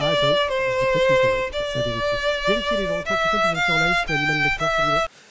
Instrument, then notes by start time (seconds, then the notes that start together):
violin
0.00 D5
0.48 C5
1.52 D5
3.05 E5
3.54 F5
4.07 G5
4.59 E5